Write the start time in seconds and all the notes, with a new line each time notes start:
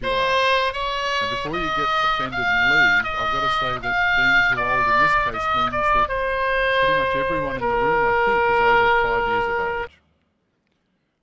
0.02 C5
0.73 C#5
1.52 D#5
2.31 F5
3.03 D#5
3.82 F5
4.56 D5
5.32 D#5
5.71 D5
6.08 C5
7.60 A#4